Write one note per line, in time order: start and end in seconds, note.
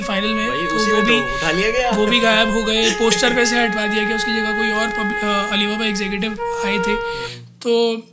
0.00 1.82 C#5
1.83 2.74 C5
2.74 6.37 G#4
6.37 7.28 A#4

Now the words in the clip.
फाइनल में तो वो भी तो उठा लिया गया। वो भी गायब हो गए। पोस्टर पे से हटवा दिया गया उसकी जगह कोई और अलीबाबा एग्जीक्यूटिव आए थे। हम्म। तो